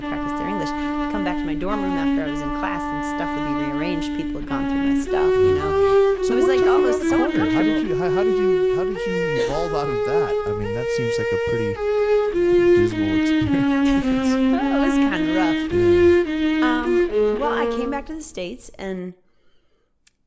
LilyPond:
\new Staff \with { instrumentName = "viola" } { \time 4/4 \tempo 4 = 107 d'2. cis'4 | d'1 | cis'4 fis'4 g'4 fis'4~ | fis'8 e'8 dis'4 fis'2 |
ais'4 gis'2 ais'4~ | ais'4 gis'4 f'4 dis'4 | cis'4 c'4 cis'4 dis'4 | f'4 dis'4 f'8 gis8 ais4 | }